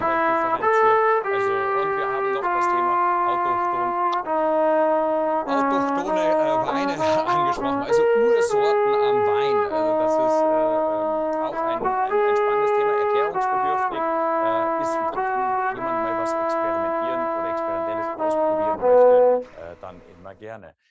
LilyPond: \new Staff \with { instrumentName = "trombone" } { \time 4/4 \tempo 4 = 99 e'4 a'4 g'2 | f'2. dis'4~ | dis'4 cis'4 dis'4 cis'8 dis'8 | f'8 cis'8 ais'4 gis'2 |
dis'2. e'8 fis'8 | gis'2 fis'4 e'4~ | e'4 fis'4 e'2~ | e'2 dis'4 b4 | }